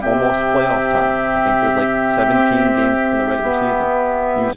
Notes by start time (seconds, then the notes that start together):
0.00 C3 C4 G4 E5
2.30 C4
3.42 B3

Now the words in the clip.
almost playoff time. I think there's like 17 games in the regular season. Use